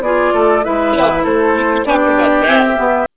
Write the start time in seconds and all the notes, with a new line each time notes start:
0.00 B3 F4 G#4 D5
0.33 A3 A4
0.63 G#3 E4 B4 E5
0.96 E3
1.23 A3 A4 C5
1.84 B3 D4 G4 D5
2.47 C4 E5
2.75 B3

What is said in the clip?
You know, um, you, are talking about that.